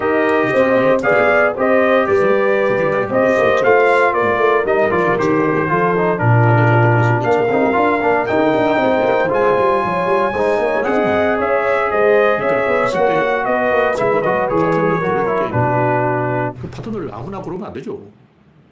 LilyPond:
<<
  \new Staff \with { instrumentName = "trumpet" } { \time 4/4 \tempo 4 = 116 dis''2 f''4 dis''4 | d''2 dis''4 f''4 | d''4 dis''8 d''8 c''2 | ais'2 f''2 |
g''2 gis''2~ | gis''4 fis''4 e''4 dis''4 | e''4 fis''4 dis''4 e''8 dis''8 | cis''2 b'2 | }
  \new Staff \with { instrumentName = "horn" } { \time 4/4 ais'4 c''4 d''4 c''4 | b'2 c''2 | ais'2. a'4 | f'2 ais'2~ |
ais'4 c''2 cis''4 | c''8 cis''8 dis''4 cis''4 c''4 | cis''2 b'2~ | b'4 ais'4 fis'2 | }
  \new Staff \with { instrumentName = "trombone" } { \time 4/4 g'2 gis'4 g'4~ | g'2. f'4~ | f'4 dis'8 f'8 g'4 f'8 dis'8 | d'2~ d'8 dis'8 f'8 d'8 |
dis'2 f'2 | dis'4 gis'2.~ | gis'4 fis'2 e'8 fis'8 | gis'4 fis'8 e'8 d'2 | }
  \new Staff \with { instrumentName = "tuba" } { \time 4/4 dis'4 c'4 b4 c'4 | g2 c'8 ais8 a4 | ais8 a8 g8 f8 dis4 f4 | ais,2 ais8 c'8 d'8 ais8 |
dis'8 d'8 c'8 ais8 gis8 g8 f8 g8 | gis8 ais8 c'4 cis'4 gis4 | cis'8 b8 ais4 b8 ais8 gis8 fis8 | e4 fis4 b,2 | }
>>